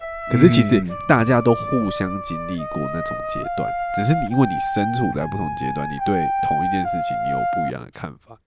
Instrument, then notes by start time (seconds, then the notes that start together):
flute
0.00 E5
0.88 D5
2.57 D#5
3.43 F5
4.29 G5
5.17 G#5
5.99 G5
6.84 F5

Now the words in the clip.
可是其实嗯大家都互相经历过那种阶段，只是你因为你身处在不同阶段，你对同一件事情你有不一样的看法。